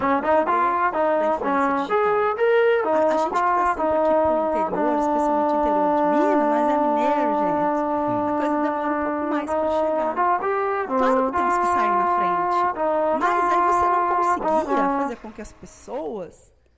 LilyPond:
\new Staff \with { instrumentName = "trombone" } { \time 4/4 \tempo 4 = 127 cis'8 dis'8 f'4 dis'4 cis'4 | gis'4 ais'4 dis'4 f'4 | dis'2 d'2~ | d'1~ |
d'1 | dis'4. f'8 g'4 c'4 | f'2. dis'4 | f'2~ f'8 dis'8 cis'4 | }